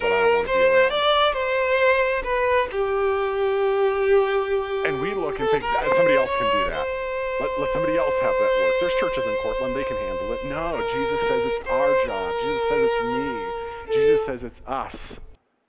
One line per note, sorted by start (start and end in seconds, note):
0.00 0.44 A#4
0.46 0.90 C5
0.90 1.33 D5
1.33 2.22 C5
2.23 2.68 B4
2.71 5.38 G4
5.38 5.60 A4
5.60 5.82 A#4
5.82 6.26 C5
6.26 6.70 C#5
6.73 10.72 C5
10.72 11.61 A#4
11.65 12.08 C5
12.08 13.86 A#4
13.86 14.30 A4